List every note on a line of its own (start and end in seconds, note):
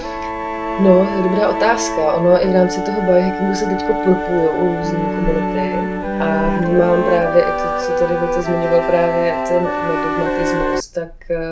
0.00 2.42 A3
0.00 2.40 E4
0.00 2.42 C#5
0.00 2.41 A5
2.42 4.82 D4
2.42 7.23 D4
2.42 6.01 A4
2.42 4.84 F#5
4.82 6.02 F#3
4.82 6.03 A5
6.01 6.62 G3
6.01 6.61 B4
6.01 8.43 G5
6.62 7.22 A3
6.62 7.21 C5
7.21 8.42 B3
7.21 9.61 G4
7.21 7.81 D5
7.81 8.41 B4
8.43 9.63 C4
8.43 9.63 E5
8.43 10.80 A5
9.61 10.80 D4
9.61 10.80 F#4
9.61 10.23 D5
10.24 10.80 C5